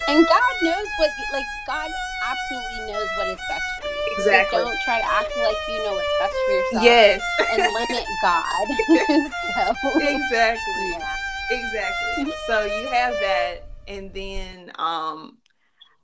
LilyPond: \new Staff \with { instrumentName = "violin" } { \time 4/4 \tempo 4 = 142 e''4 fis''4 gis''2 | fis''2. e''4 | fis''4 d''2 g''4 | dis''8 d''8 dis''4 d''4 c''4 |
g''4 f''4 ais''4 a''4 | ais''8 a''4. f''4 g''4~ | g''4 a''4 g''2 | f''4 dis''2 d''4 | }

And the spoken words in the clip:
And god knows what like god absolutely knows what is best for you. Exactly. so don't try to act like you know what's best for yourself yes. and limit god. So exactly. yeah. Exactly. So you have that and then um